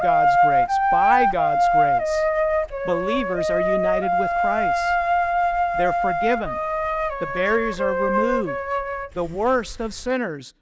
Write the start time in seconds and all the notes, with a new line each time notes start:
0.00 F5
0.67 G5
1.36 F5
1.99 D#5
2.70 C#5
3.34 D#5
4.00 F5
6.43 D#5
7.09 C#5
7.77 C5
8.45 C#5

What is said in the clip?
God's grace, by God's grace, believers are united with Christ. They're forgiven. The barriers are removed the worst of sinners,